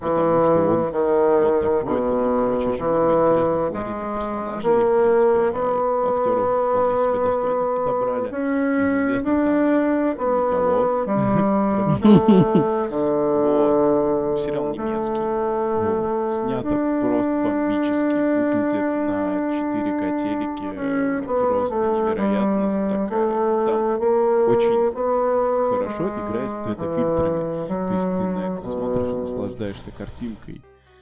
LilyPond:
\new Staff \with { instrumentName = "bassoon" } { \time 4/4 \tempo 4 = 65 e4 dis4 b,4 e4 | gis4 ais4 b2~ | b4 cis'4 d'4 b4 | g4 a4 d2 |
a2 d'2~ | d'2~ d'8 cis'8 b8 a8 | g4 a4 ais4 b4 | gis4 e4 fis4 b,4 | }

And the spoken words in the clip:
потому что он вот такой-то. Ну, короче, очень много интересных колоритных персонажей, и, в принципе, а, актеров вполне себе достойных подобрали. Из известных там никого практически. Вот. Сериал немецкий. Вот. Снято просто бомбически. Выглядит на 4К телеке просто невероятно. Такая... Там очень хорошо играет с цветофильтрами. То есть ты на это смотришь и наслаждаешься картинкой.